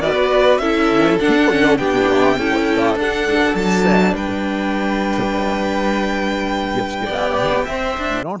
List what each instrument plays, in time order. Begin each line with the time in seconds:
0.00 cello B3, viola F#4, violin B4 D5
0.57 cello C#4, viola E4, violin A4 E5
1.19 viola D4, cello D4, violin F#5
1.49 viola C#4
1.77 cello B3, viola D4, violin G4 G5
2.36 cello C#4, viola E4, violin A4
2.95 cello D4, viola D4, violin F#5
3.54 cello F#3, violin A5
4.13 cello G3, violin B4 G5
7.04 cello B3, viola G4, violin D5
7.64 cello C4, viola C5, violin E5
7.98 cello D4